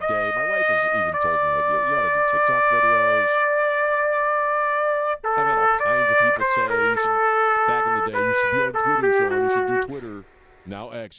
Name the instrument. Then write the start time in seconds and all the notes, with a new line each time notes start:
trumpet
0.00 D#5
1.13 D5
5.23 A4
5.79 D5
6.39 C5
6.69 A#4
6.95 A4
8.13 B4
8.74 A4
9.02 G4
9.30 F#4